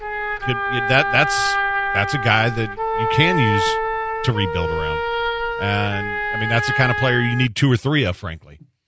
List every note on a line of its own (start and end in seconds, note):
0.00 0.39 G#4
0.40 2.76 G4
2.76 4.33 A4
4.33 5.90 A#4
5.90 7.47 G#4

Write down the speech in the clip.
could that that's that's a guy that you can use to rebuild around. And I mean, that's the kind of player you need two or three of, frankly.